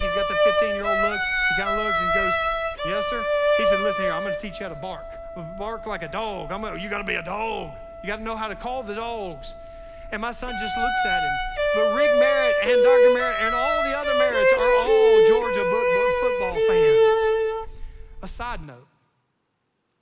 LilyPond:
\new Staff \with { instrumentName = "violin" } { \time 4/4 \tempo 4 = 109 d''4. e''8 fis''4 e''4~ | e''4 d''2. | e''1~ | e''1~ |
e''2. fis''4~ | fis''4 d''2 b'4 | e''4. d''8 c''8 b'8 a'4 | b'2 a'2 | }